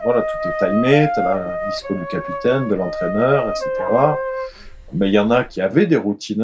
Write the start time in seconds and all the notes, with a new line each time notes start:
0.00 D#5
0.90 F5
1.33 D#5
1.82 C#5
2.75 D#5
3.60 C5